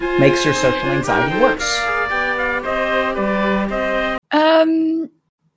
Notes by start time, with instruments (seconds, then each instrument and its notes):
0.00 cello F4, viola F4, oboe C5, trumpet G#5
0.53 cello C4, viola D#4
0.83 cello D4, viola F4
1.02 cello D#4, viola G4, oboe A#4, trumpet G5
1.29 viola A4, oboe C5
1.58 cello A#3, viola A#4, oboe D5, trumpet F5
1.84 viola G#4
2.08 cello B3, viola G4, trumpet G5
2.37 trumpet F5
2.62 cello C4, oboe C5, trumpet D#5
3.14 cello G3, oboe B4, trumpet D5
3.69 cello C4, oboe C5, trumpet D#5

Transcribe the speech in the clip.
makes your social anxiety worse. Um.